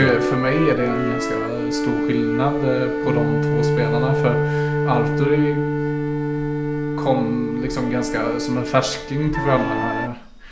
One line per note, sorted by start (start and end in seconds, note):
0.00 0.78 B3
0.00 0.40 D4
0.00 0.38 F#4
0.00 0.76 D5
0.38 0.76 G4
0.38 0.76 B4
0.76 1.54 C#4
0.76 1.14 F#4
0.76 10.07 A4
0.76 1.50 E5
1.15 1.53 E4
1.50 9.29 D4
1.50 3.03 D4
1.50 9.29 F#5
3.03 7.77 D3
7.82 9.34 D4
9.29 10.07 C#4
9.29 10.05 E4
9.29 10.07 A5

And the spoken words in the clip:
Mm. för mig är det en ganska stor skillnad eh, på de två spelarna. För Arturi kom liksom ganska som en färsking till Frölunda här.